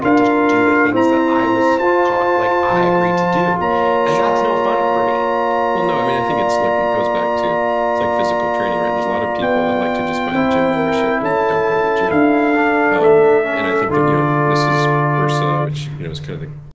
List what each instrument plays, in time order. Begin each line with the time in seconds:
0.00 tuba D4, trombone F4, horn A#4, trumpet F5
0.91 trombone C4, tuba E4, horn C5, trumpet A#5
1.78 tuba F4, trombone F4, trumpet A5
2.70 tuba F3
3.60 tuba A#3, horn C#5, trumpet A#5
6.27 horn D5
9.41 tuba B3, trumpet G5
10.31 tuba C4, trombone E4, horn C5
10.75 horn A#4
11.20 tuba C#4, horn A4, trumpet A5
12.10 tuba D4, trumpet F5
12.54 trombone D4
12.99 tuba A3, trumpet E5
13.43 trombone C#4
13.89 tuba D3, trombone F4, trumpet D5